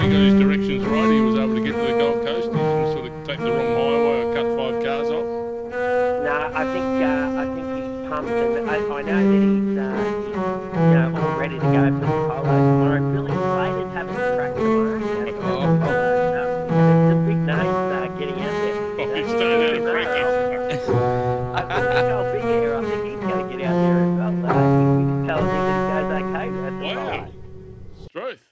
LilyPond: \new Staff \with { instrumentName = "double bass" } { \time 4/4 \tempo 4 = 71 g4 a4 ais4 dis4 | ais2~ ais8. b4 c'16~ | c'4.~ c'16 ais8 gis8 g4 gis16~ | gis16 fis8 e8 dis8 cis8 dis8 cis4 fis16~ |
fis8. b8 a8 gis8 fis16 e16 b4 e16~ | e8. fis4 gis4 ais4 b16~ | b8. b,4 b8. ais8 gis8 fis8 | f4 cis4 fis2 | }